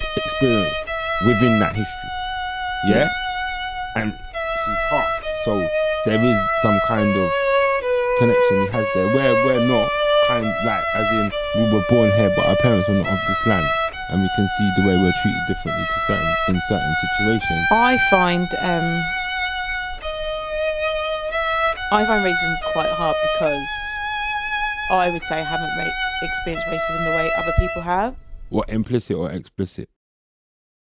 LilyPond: \new Staff \with { instrumentName = "violin" } { \time 4/4 \tempo 4 = 69 dis''4 e''4 fis''2~ | fis''4 e''4 dis''4 e''4 | cis''4 b'4 cis''4 d''4 | e''4 d''2 e''4 |
fis''2 e''4 fis''4 | g''4 fis''2 dis''4~ | dis''8 e''8 fis''4 dis''4 gis''4~ | gis''4 fis''4. e''4. | }